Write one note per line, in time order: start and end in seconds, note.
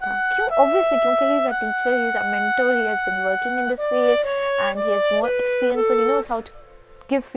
0.00 0.50 F#5
0.50 1.49 E5
1.49 3.74 F#5
3.77 4.24 D5
4.24 4.74 C#5
4.75 5.22 D5
5.22 5.72 B4
5.74 6.24 A4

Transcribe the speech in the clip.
تھا کیوں اوبویسلی کیونکہ he is a teacher he is a mentor he has been working in this field and he has more experience he knows how to give